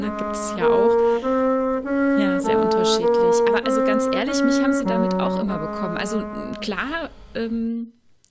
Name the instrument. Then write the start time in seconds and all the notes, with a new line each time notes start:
bassoon
0.00 G#3
0.59 A#3
1.21 C4
1.83 C#4
2.43 A3
3.00 A#3
3.62 C4
4.25 C#4
4.84 F#3
5.46 G#3